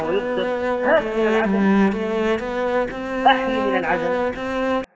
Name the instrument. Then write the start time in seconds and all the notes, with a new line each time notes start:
cello
0.00 B3
0.99 A3
1.44 G3
1.92 A3
2.39 B3
2.91 C4
3.84 B3
4.35 C4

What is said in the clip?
ويبصر. هات من العدم. أحيي من العدم.